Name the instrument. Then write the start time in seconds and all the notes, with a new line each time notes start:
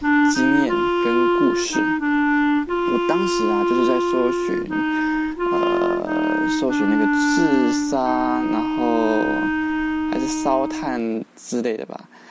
clarinet
0.01 D4
0.33 D#4
0.67 F4
1.69 D#4
1.99 D4
2.66 F4
4.66 D#4
5.36 F4
6.02 D#4
6.66 D4
8.01 D#4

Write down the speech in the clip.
经验跟故事。我当时啊就是在搜寻。呃，搜寻那个自杀，然后还是烧炭之类的吧，